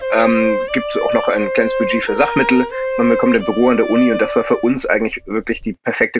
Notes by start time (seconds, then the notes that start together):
0.00 C5
0.67 D5
1.36 C5
2.06 A#4
2.70 C5
3.40 D5